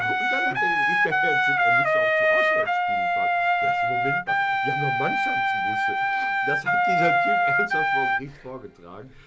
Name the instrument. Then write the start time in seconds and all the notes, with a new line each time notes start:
trumpet
0.00 F#5
0.54 G#5
1.10 F#5
1.58 F5
1.84 D#5
2.66 F5
4.26 G5
6.65 F5
7.69 G5